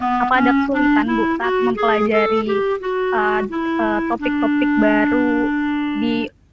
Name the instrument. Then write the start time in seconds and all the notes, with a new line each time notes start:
clarinet
0.00 B3
0.34 C#4
0.71 D4
1.05 E4
1.39 F#4
1.74 G#4
2.10 A4
2.46 G4
2.79 F#4
3.49 E4
4.19 D4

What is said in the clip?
Apa ada kesulitan Bu saat mempelajari topik-topik uh, uh, baru di